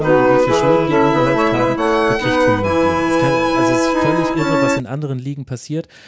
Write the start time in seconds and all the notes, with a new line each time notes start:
0.00 B3 D#4 F#4 B4
0.44 E3 E4 G#4
0.88 C#4 A4 E5
1.12 B3
1.24 B4
1.33 A3 C#5
1.53 G#3 B4
1.75 A3 C#5 F#5
2.19 B3 D#4 B4
2.61 E3 E4 G#5
3.53 E4
3.92 D#4
4.35 C#4 C#5 A5